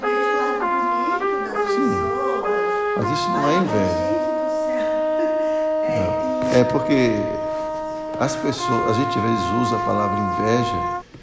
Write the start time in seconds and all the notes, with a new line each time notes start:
0.03 G#4
0.61 F4
1.20 G4
1.54 G#4
1.66 G4
2.44 G#4
3.03 F4
3.67 D#4
8.57 F4